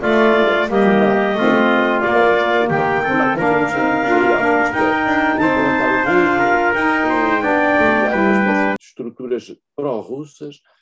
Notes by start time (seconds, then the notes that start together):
0.00 A3 F4 D5
0.66 G3 A#3 G4 D#5
1.34 A3 C4 F4
2.00 A#3 D5
2.68 D#3 G4 G5
3.03 C4 A4
3.37 A#3 D4 A#4 F5
3.71 C4 D#4
4.03 D4 F4
4.38 A#3 D4
4.71 D#4 G5
5.05 D4
5.37 C4 C5 A5
6.05 D4 F4 F5
6.39 A#4
6.73 D#4 G5
7.09 C5
7.41 B3 D4 D5
7.79 A3
8.11 G3 E4 B4
8.43 D4